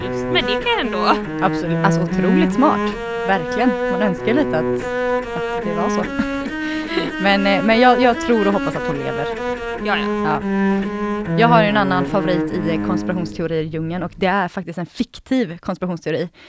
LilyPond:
\new Staff \with { instrumentName = "cello" } { \time 4/4 \tempo 4 = 144 b,4 b8 ais8 gis4 dis4 | e4 fis4 gis4 ais4 | b2 b,4. b8~ | b8 ais4 gis4 cis'4 dis'8~ |
dis'8 e'8 dis'8 cis'4 b4 e'8 | dis'8 cis'8 b8 ais4 b8 ais8 gis8~ | gis4 g4 gis4 e4 | cis4 dis4 gis,2 | }